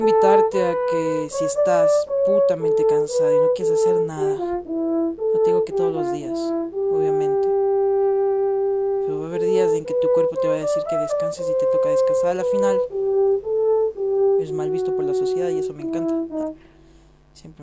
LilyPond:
\new Staff \with { instrumentName = "horn" } { \time 4/4 \tempo 4 = 116 a'4 b'4. cis''8 d''4 | cis''4 a'4 b'4 a'4 | g'8 f'8 e'4 a'4 g'8 f'8 | e'4 g'2.~ |
g'2 a'4 b'4 | c''8 d''8 e''8 d''8 c''2 | b'4 g'4 a'4 g'4 | fis'2~ fis'8 e'4 dis'8 | }